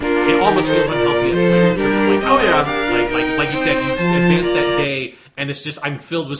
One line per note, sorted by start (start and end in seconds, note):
0.00 0.43 A#3
0.00 0.44 D4
0.00 0.43 F4
0.00 0.65 A#4
0.43 0.87 D#3
0.43 0.88 D#4
0.43 0.66 G4
0.65 0.89 A4
0.65 0.87 C5
0.87 1.31 A#2
0.87 1.54 F4
0.87 1.33 A#4
0.87 1.31 D5
1.31 1.75 F3
1.31 1.75 A4
1.31 1.76 C5
1.55 1.76 D#4
1.75 2.20 G3
1.75 2.21 D4
1.75 2.41 G4
1.75 2.20 A#4
2.20 2.64 C4
2.20 2.41 C4
2.20 2.64 D#5
2.41 2.63 G#4
2.41 2.64 C5
2.64 3.08 D4
2.64 2.87 G4
2.64 3.52 A#4
2.64 3.08 F5
2.87 3.08 F4
3.08 3.96 D#4
3.08 3.52 D#4
3.08 3.96 G5
3.52 3.96 C4
3.52 4.40 C5
3.96 4.41 F3
3.96 4.85 F4
3.96 4.40 A5
4.41 4.85 A#3
4.41 4.85 D5
4.41 4.85 A#5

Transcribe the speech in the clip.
It almost feels unhealthy at points in terms of like how, Oh, I- yeah. like like like you said, you advanced that day, and it's just I'm filled with